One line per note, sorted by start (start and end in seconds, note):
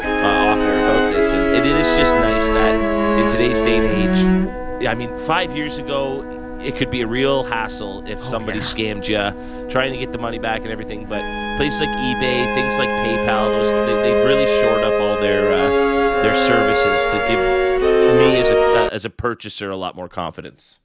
0.00 1.12 C4
0.00 1.14 D#4
0.00 2.25 G#4
0.00 0.56 G#5
0.59 1.13 F#5
1.12 1.68 C#4
1.12 4.48 E4
1.12 3.35 E5
1.69 2.25 B3
2.25 2.80 A3
2.25 4.45 C#5
2.80 3.33 G#3
3.33 3.89 A3
3.33 11.12 F#5
3.91 4.46 F#3
4.45 11.12 B3
4.45 13.34 D#4
4.45 12.23 B4
11.12 15.57 G#3
11.12 13.34 G#5
12.23 15.56 C5
13.34 17.23 G#4
13.34 15.55 D#5
15.55 16.13 C#4
15.55 17.79 C#5
15.55 17.77 F5
16.13 16.69 C4
16.71 17.80 A#3
17.26 18.89 F#4
17.80 18.35 C4
17.80 18.35 A4
17.80 18.89 D#5
18.35 18.89 A#3
18.35 18.89 A#4